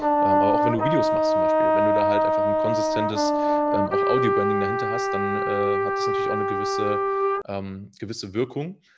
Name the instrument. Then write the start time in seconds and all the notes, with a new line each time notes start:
trombone
0.00 D4
0.79 D#4
3.13 D4
3.90 G4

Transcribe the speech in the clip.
ähm, aber auch wenn du Videos machst zum Beispiel, wenn du da halt einfach ein konsistentes ähm, auch Audio-Branding dahinter hast, dann äh, hat das natürlich auch eine gewisse, ähm, gewisse Wirkung.